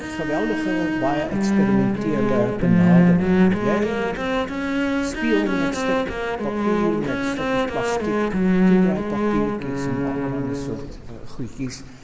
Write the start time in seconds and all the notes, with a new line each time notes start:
0.00 D#4
1.31 G3
1.95 G#3
2.61 F3
3.20 F#3
3.53 G#3
3.82 A#3
4.16 C4
4.48 C#4
5.14 D#4
5.46 C#4
5.74 C4
6.08 A#3
6.38 G#3
7.07 C#4
7.37 C4
7.68 A#3
8.00 G#3
8.32 F#3
8.95 G#3
9.59 C#3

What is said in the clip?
geweldige baie eksperimentele benadering. Jy speel met stuk papier met stukkies plastiek toedraai papiertjies en allerlei soort uh, goedjies,